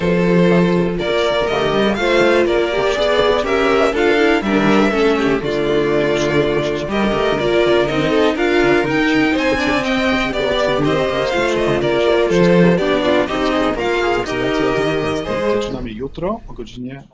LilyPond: <<
  \new Staff \with { instrumentName = "violin" } { \time 4/4 \tempo 4 = 122 c''2 d''4 dis''4 | f''4 d''2 e''4 | f''4 e''2 d''4~ | d''2 dis''4 d''4 |
dis''4 f''4 g''4 gis''4 | g''4 d''4 dis''4 f''8 dis''8 | d''4 c''4 d''4 dis''4 | f''4 dis''2. | }
  \new Staff \with { instrumentName = "violin" } { \time 4/4 a'2 ais'2 | c''4 ais'4 d''4 ais'4 | a'4 ais'4 a'8 g'8 f'4~ | f'2 ais'2~ |
ais'8 a'8 ais'2 c''8 d''8 | dis''4 d''4 c''2 | ais'4 a'4 g'8 f'8 dis'4 | f'4 ais'2 c''4 | }
  \new Staff \with { instrumentName = "viola" } { \time 4/4 f'2. g'4 | f'4. g'8 gis'4 g'4 | f'8 e'8 d'4 cis'4 a4~ | a2 g'4 f'4 |
dis'4 f'4 dis'4. d'8 | c'4 g'2 f'4~ | f'2 d'4 g'8 gis'8 | ais'8 gis'8 g'2 gis'4 | }
  \new Staff \with { instrumentName = "cello" } { \time 4/4 f2 ais4 a8 g8 | a4 ais4 b4 cis'4 | d'4 g4 a4 d4~ | d2 g8 a8 ais4 |
c'4 d'4 dis'4 c'4~ | c'4 b4 c'8 ais8 a4 | ais4 f4 b4 c'4 | ais4 dis'4 dis4 gis4 | }
>>